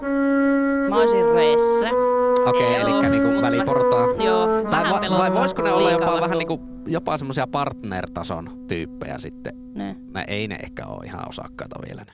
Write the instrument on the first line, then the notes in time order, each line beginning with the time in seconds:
bassoon
0.00 C#4
0.93 A#3
1.88 B3
2.81 C#4
3.66 B3
4.17 A3
4.62 G#3
5.07 F#3
5.56 E3
6.47 B3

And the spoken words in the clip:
Mä olisin reessä. Okei, Joo, eli niinku mut väliportaa. Joo, Tai vähän vai, pelottaa. vai voisiko ne olla jopa vähän vastuuta. niinku, jopa semmoisia partner-tason tyyppejä sitten? Ne. Ne, ei ne ehkä ole ihan osakkaita vielä ne.